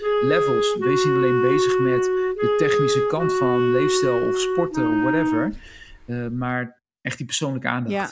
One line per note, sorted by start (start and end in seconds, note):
0.00 0.78 G#4
0.78 2.35 F#4
2.35 3.14 G#4
3.16 4.70 F#4
4.70 5.49 D#4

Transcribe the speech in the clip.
levels. Wees niet alleen bezig met de technische kant van leefstijl of sporten, whatever. Uh, maar echt die persoonlijke aandacht.